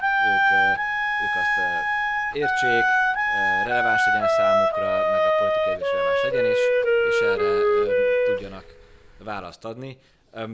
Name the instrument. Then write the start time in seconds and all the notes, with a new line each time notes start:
clarinet
0.00 G5
0.76 G#5
2.41 F#5
3.14 G#5
3.68 F#5
4.20 E5
4.71 D#5
5.80 C#5
6.31 B4
6.84 A#4
7.36 G#4
7.86 B4